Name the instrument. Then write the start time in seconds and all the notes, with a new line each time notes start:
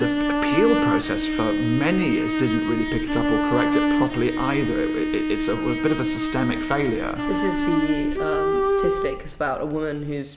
viola
0.00 D4
1.03 D#4
3.07 D4
4.10 D#4
7.16 D4
8.15 G4